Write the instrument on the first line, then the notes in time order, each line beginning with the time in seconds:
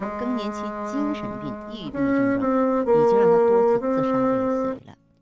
bassoon
0.00 G#3
1.92 C#4
2.39 C4
2.85 A#3
3.80 C4